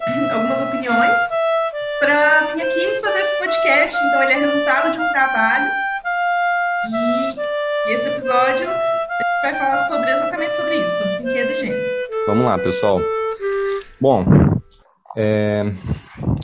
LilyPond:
\new Staff \with { instrumentName = "clarinet" } { \time 4/4 \tempo 4 = 139 e''2 f''4 e''4 | d''2 c''4 d''4 | e''4 f''4 d''4 e''8 f''8 | g''2 f''2 |
e''4 d''2 c''4 | e''4 f''4 g''8 f''8 e''4 | d''2 c''4 b'4 | a'4 b'4 a'4 g'4 | }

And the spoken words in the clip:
algumas opiniões para vir aqui fazer esse podcast. Então, ele é resultado de um trabalho. E, e esse episódio a gente vai falar sobre exatamente sobre isso, sobre brinquedo e gênero. Vamos lá, pessoal. Bom, é...